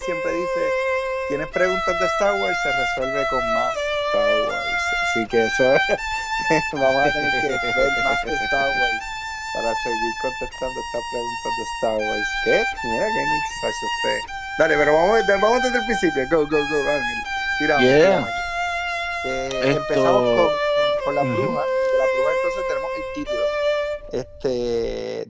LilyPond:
\new Staff \with { instrumentName = "violin" } { \time 4/4 \tempo 4 = 80 c''2 e''4 f''4 | e''4 d''4 f''4 g''4 | a''4 g''4 f''4 g''4 | a''2 ais''2 |
g''4 a''4 ais''4 g''4~ | g''2 gis''4 g''4 | f''2 dis''4 d''4 | c''2. d''4 | }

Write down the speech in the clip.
siempre dice, tienes preguntas de Star Wars, se resuelve con más Star Wars. Así que eso, vamos a tener que ver más Star Wars para seguir contestando estas preguntas de Star Wars. ¿Qué? Mira que Nick Sacha este. Dale, pero vamos, desde- vamos desde el principio. Go, go, go, Ángel. Tirame, Yeah. Que empezamos Esto. con, con, con la bruja. y De la bruja entonces tenemos el título. Este,